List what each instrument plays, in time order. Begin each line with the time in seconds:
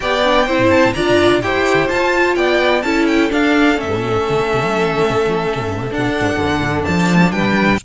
0.00 cello B3, viola G4, violin D5 G5
0.23 viola D4
0.45 cello C4, viola E4, violin C5
0.70 violin A5
0.93 cello D4, viola F4, violin D5 A#5
1.42 cello E4, viola G4, violin C5 G5
1.88 viola F4, cello F4, violin A5
2.35 cello B3, violin D5 G5
2.81 cello C#4, viola E4, violin A4 A5
3.06 violin G5
3.29 viola D4, cello D4, violin F5
3.76 cello A3, viola C#4, violin E5
5.91 viola D4, cello D4, violin F#5
6.37 cello D3
6.84 cello F3, violin A5
7.31 cello G3, violin B4 G5